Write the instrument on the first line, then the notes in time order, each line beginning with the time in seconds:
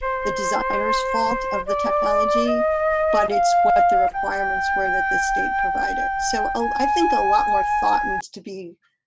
flute
0.01 C5
1.66 D5
2.46 D#5
3.29 F5
4.12 G5
6.58 G#5